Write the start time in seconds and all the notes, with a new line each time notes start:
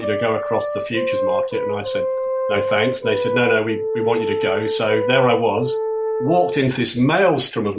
0.00 D5
0.93 C5
1.50 B4
1.82 C5
3.01 B4
3.67 A4
4.84 B4
5.45 A4